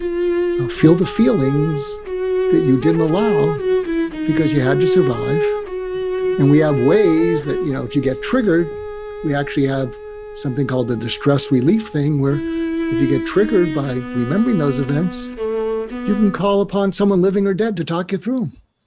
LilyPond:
\new Staff \with { instrumentName = "viola" } { \time 4/4 \tempo 4 = 117 f'4. fis'8 gis'2 | fis'4. gis'16 a'16 gis'4 fis'8 e'8 | dis'4 fis'4 gis'4 fis'4~ | fis'4 gis'4 a'8 fis'8 gis'4~ |
gis'1~ | gis'1 | e'2 dis'4 b4~ | b2 a4 b4 | }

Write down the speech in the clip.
uh, feel the feelings that you didn't allow because you had to survive. And we have ways that, you know, if you get triggered, we actually have something called the distress relief thing, where if you get triggered by remembering those events, you can call upon someone living or dead to talk you through them.